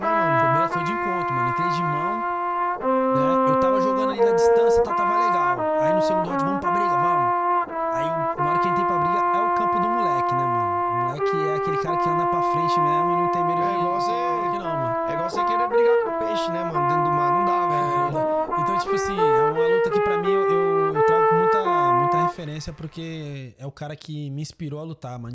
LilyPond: \new Staff \with { instrumentName = "trombone" } { \time 4/4 \tempo 4 = 86 e'4 f'2. | c'2 ais4 f'4 | dis'4 cis'8 f'4. e'4 | f'1 |
g'4 f'2.~ | f'4 e'4 f'8 ais'8 e'4 | f'2 dis'8 f'8 g'8 a'8 | ais'8 gis'8 g'4 a'4 f'4 | }